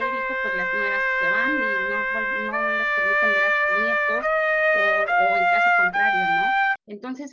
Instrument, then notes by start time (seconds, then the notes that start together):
trumpet
0.00 C5
2.52 D5
4.22 D#5
5.07 F5
5.92 G5